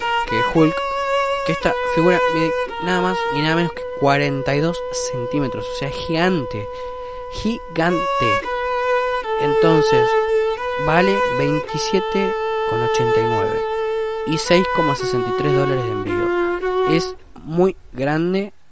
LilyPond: \new Staff \with { instrumentName = "violin" } { \time 4/4 \tempo 4 = 112 ais'8 b'8 cis''2 b'4~ | b'4 ais'2 b'4~ | b'1~ | b'2~ b'8. cis''4 b'16~ |
b'4~ b'16 a'2~ a'8 b'16~ | b'4.~ b'16 a'2~ a'16~ | a'2. b'4 | fis'2 f'4 fis'4 | }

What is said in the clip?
Que es Hulk. Que esta figura mide nada más ni nada menos que 42 centímetros. O sea, es gigante gigante. Entonces, vale 27,89 y 6,63 dólares de envío. Es muy grande